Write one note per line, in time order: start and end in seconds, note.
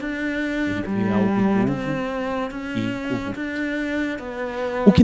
0.00 0.83 D4
0.86 1.67 G3
1.67 2.50 C4
2.51 3.34 C#4
3.35 4.18 D4
4.19 5.00 B3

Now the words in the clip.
Ele vê algo novo e incorrupto. O que